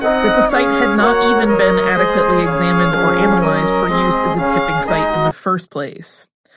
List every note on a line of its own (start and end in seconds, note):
0.00 0.50 C4
0.00 0.52 D#4
0.00 0.49 D#5
0.00 0.48 F#5
0.49 0.98 C#4
0.49 0.97 G#4
0.49 1.94 C#5
0.49 0.98 F5
0.97 1.48 A#3
0.97 1.45 F#4
0.97 1.47 F#5
1.45 1.95 F#3
1.45 1.94 A#4
1.45 2.45 D#5
1.95 2.44 G#3
1.95 2.92 G#4
1.95 2.43 C5
2.44 2.93 C#3
2.44 2.92 C#5
2.44 3.41 F5
2.92 3.42 F3
2.92 3.87 C#4
2.92 3.41 G#4
3.41 3.87 F#3
3.41 3.90 A#4
3.41 4.37 D#5
3.87 4.36 G#3
3.87 4.36 C4
3.87 5.10 G#4
4.36 4.86 C#3
4.36 4.85 C#4
4.36 4.85 F5
4.86 5.31 G#3
4.86 5.31 D#4
4.86 5.31 D#5
5.10 5.31 F#4